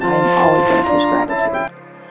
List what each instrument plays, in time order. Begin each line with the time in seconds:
0.00 tuba F3, trombone F4, horn C5, trumpet A5
0.44 tuba F4
0.65 tuba E4
0.84 tuba D4, horn D5, trumpet A#5
1.26 tuba C#4, trombone E4, horn E5, trumpet A5
1.53 trumpet G5